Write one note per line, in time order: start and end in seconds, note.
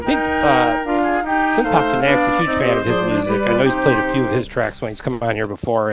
0.00 0.83 D#4
0.00 0.84 D#4
0.00 1.01 A#4
0.00 0.85 G5
0.84 1.22 D4
0.84 1.24 F4
0.84 1.25 F5
1.03 1.23 G#4
1.22 1.62 D#4
1.22 2.01 D#4
1.22 1.63 G4
1.22 1.63 G5
1.63 2.03 A3
1.63 2.03 C5
1.63 2.44 F5
2.01 2.44 B3
2.01 2.42 D4
2.01 2.62 D5
2.43 2.85 C4
2.43 2.62 D#4
2.43 2.85 D#5
2.62 2.82 G4
2.62 3.22 C5
2.84 3.25 F3
2.84 3.04 G#4
2.84 3.66 D5
3.05 3.25 D4
3.25 3.64 G3
3.25 3.45 G4
3.25 3.63 B4
3.45 3.62 F4
3.62 4.45 C3
3.62 4.42 D#4
3.62 4.44 G4
3.62 4.47 C5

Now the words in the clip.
big uh, synth pop fanatic's a huge fan of his music. I know he's played a few of his tracks when he's come on here before,